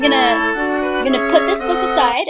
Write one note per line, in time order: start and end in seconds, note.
0.00 0.53 A3
0.00 0.56 E4
0.00 0.80 A4
0.00 0.53 C#5
0.53 1.07 D4
0.53 1.07 F#4
0.53 1.06 F#5
0.81 1.04 B4
1.04 1.58 C#4
1.04 1.60 G#4
1.04 1.58 C#5
1.04 1.59 E5
1.58 2.12 C4
1.58 2.13 A4
1.58 2.12 D#5
1.58 2.13 F#5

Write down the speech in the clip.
gonna I'm gonna put this book aside